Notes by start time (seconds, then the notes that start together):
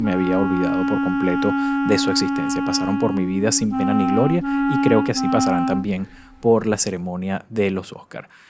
0.00 C#4
3.68 C4
4.39 C#4
5.11 C4